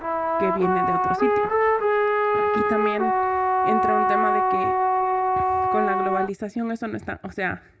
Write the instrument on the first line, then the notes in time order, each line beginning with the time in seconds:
trombone
0.00 E4
0.61 F#4
1.18 G#4
1.49 A4
1.80 G#4
2.99 F#4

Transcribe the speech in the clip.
que viene de otro sitio. Aquí también entra un tema de que con la globalización eso no es tan, o sea,